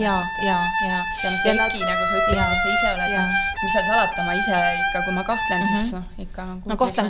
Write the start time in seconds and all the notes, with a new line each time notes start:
0.00 A5
1.17 G5
1.80 E5
2.35 F5
2.95 G5
3.56 A5
4.11 G5
5.30 A5